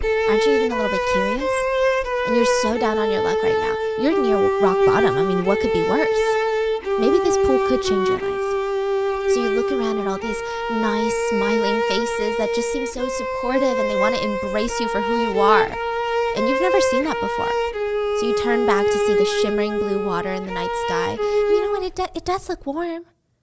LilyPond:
\new Staff \with { instrumentName = "violin" } { \time 4/4 \tempo 4 = 88 a'4 b'4 c''4 b'4 | a'2 g'2 | a'2 g'4. fis'8 | g'2. ais'4~ |
ais'2. c''4~ | c''4. ais'4 a'8 ais'4 | c''4 ais'4 gis'2~ | gis'2 ais'4 gis'4 | }